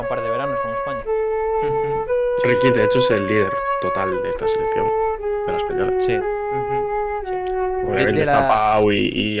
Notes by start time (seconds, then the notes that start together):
0.00 C#5
1.04 A4
2.07 B4
3.10 C#5
4.11 B4
4.40 A4
5.18 G#4
5.69 F#4
6.20 G#4
7.22 F#4